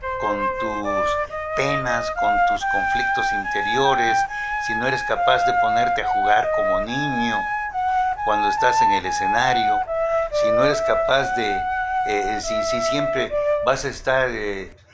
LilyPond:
\new Staff \with { instrumentName = "flute" } { \time 4/4 \tempo 4 = 140 c''2 d''4 dis''4~ | dis''4 f''4 g''2 | gis''4 g''4 gis''2 | f''2 fis''4 dis''4 |
gis''2 fis''4 gis''4 | a''4 gis''4 fis''4 e''4 | d''4 e''4 fis''2~ | fis''4 e''2 d''4 | }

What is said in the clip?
con tus penas, con tus conflictos interiores, si no eres capaz de ponerte a jugar como niño cuando estás en el escenario, si no eres capaz de, eh, si, si, siempre vas a estar eh,